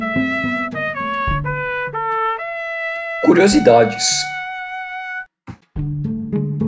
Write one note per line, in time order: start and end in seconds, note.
0.00 0.72 E5
0.73 0.94 D#5
0.94 1.42 C#5
1.44 1.92 B4
1.93 2.38 A4
2.38 3.34 E5
3.35 5.26 F#5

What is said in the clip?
curiosidades.